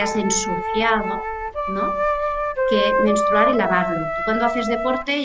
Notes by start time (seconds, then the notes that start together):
0.00 A4
1.54 D5
2.56 C5
3.06 D5
3.52 E5